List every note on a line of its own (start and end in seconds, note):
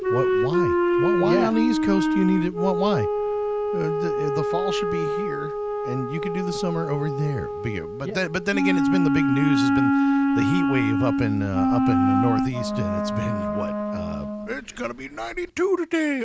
0.00 0.49 F#4
0.49 1.48 F4
1.48 2.48 D#4
2.49 8.49 G#4
8.51 11.51 C#4
11.51 12.50 C4
12.50 14.50 G#3